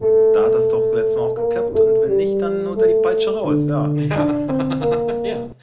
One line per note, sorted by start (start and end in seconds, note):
0.00 1.36 A3
1.36 1.71 A#3
1.73 2.08 A3
2.08 2.75 G3
2.75 3.44 A3
3.44 4.13 D3
4.15 4.47 D4
4.47 4.81 C4
4.81 5.50 A#3